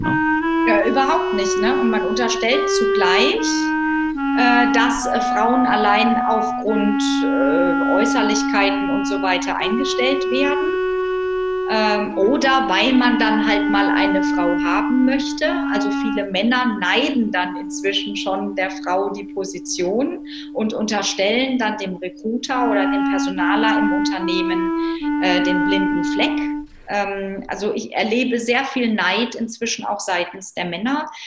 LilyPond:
\new Staff \with { instrumentName = "clarinet" } { \time 4/4 \tempo 4 = 72 dis'8 e'8 fis'2 g'4 | dis'4 cis'4 b2 | cis'2.~ cis'8 fis'8~ | fis'2~ fis'8 e'4 d'8~ |
d'2~ d'8 cis'4 d'8~ | d'1~ | d'2. cis'4 | d'4 e'4 d'2 | }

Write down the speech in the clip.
Ne? Ja, überhaupt nicht. Ne? Und man unterstellt zugleich, äh, dass äh, Frauen allein aufgrund Äußerlichkeiten und so weiter eingestellt werden. Ähm, oder weil man dann halt mal eine Frau haben möchte. Also viele Männer neiden dann inzwischen schon der Frau die Position und unterstellen dann dem Recruiter oder dem Personaler im Unternehmen äh, den blinden Fleck. Ähm, also ich erlebe sehr viel Neid inzwischen auch seitens der Männer.